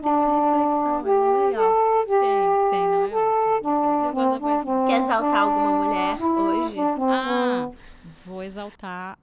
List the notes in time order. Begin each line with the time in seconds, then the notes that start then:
0.00 D4
1.02 G4
1.53 A4
2.05 G4
3.10 A4
3.61 D4
4.12 C4
4.39 D4
4.62 C4
5.16 D4
6.17 E4
6.73 D4
6.97 C4
7.23 B3